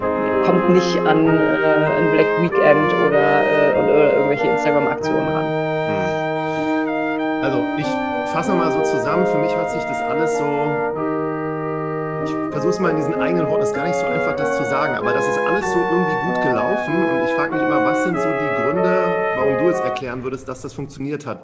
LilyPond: <<
  \new Staff \with { instrumentName = "trumpet" } { \time 4/4 \tempo 4 = 96 gis'2 ais'4 c''4 | d''4 dis''4 f''2 | g''2. f''8 g''8~ | g''2~ g''8 f''4.~ |
f''4. dis''2~ dis''8~ | dis''2 f''4 fis''4 | gis''4 a''4. gis''4. | fis''4 e''4 dis''2 | }
  \new Staff \with { instrumentName = "horn" } { \time 4/4 dis'4 f'8 gis'4 g'8 gis'4 | ais'2 c''4 ais'4~ | ais'1~ | ais'8 d''4 g'4 c''4 ais'8~ |
ais'1 | c''8 cis''8 dis''4 cis''2 | b'4 ais'4 dis''4 b'4 | c''4 cis''2 c''4 | }
  \new Staff \with { instrumentName = "trombone" } { \time 4/4 c'2 dis'2 | f'4 dis'2 d'4 | dis'1~ | dis'8 d'4 dis'2~ dis'8~ |
dis'8 d'4 g'2~ g'8 | gis'2. cis'8 dis'8 | f'4 fis'2 e'4 | fis'4 gis'4 a'4 gis'8 fis'8 | }
  \new Staff \with { instrumentName = "tuba" } { \time 4/4 gis8 g8 f4 dis4 gis4 | g8 f8 g4 gis4 ais4 | dis2~ dis8 dis'4. | d'8 c'8 b8 c'8 ais8 gis4 ais8~ |
ais4. dis2 dis'8 | gis8 ais8 c'8 gis8 cis'8 b8 ais4 | gis4 fis4 b4 e'4 | dis'4 cis'4 fis4 gis4 | }
>>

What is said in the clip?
kommt nicht an äh, ein Black Weekend oder, äh, und, oder irgendwelche Instagram-Aktionen ran. Hm. Also ich fasse nochmal so zusammen. Für mich hört sich das alles so ich versuche es mal in diesen eigenen Worten, es ist gar nicht so einfach, das zu sagen, aber das ist alles so irgendwie gut gelaufen und ich frage mich immer, was sind so die Gründe, warum du jetzt erklären würdest, dass das funktioniert hat?